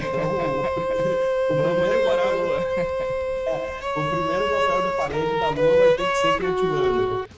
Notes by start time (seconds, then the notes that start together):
0.00 C5
3.81 C#5
5.12 A#4
5.56 B4
5.97 C#5
6.40 F#4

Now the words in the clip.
Então o, o, o Vamos decorar papel, a Lua. É, o primeiro papel de parede da Lua vai ter que ser Creativano, né?